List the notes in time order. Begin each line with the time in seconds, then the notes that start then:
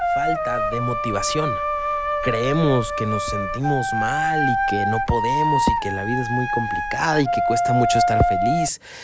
0.00 F5
0.35 D#5
0.70 D5
3.62 G5
5.08 A#5
5.79 G#5
7.24 F5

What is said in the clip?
falta de motivación. Creemos que nos sentimos mal y que no podemos y que la vida es muy complicada y que cuesta mucho estar feliz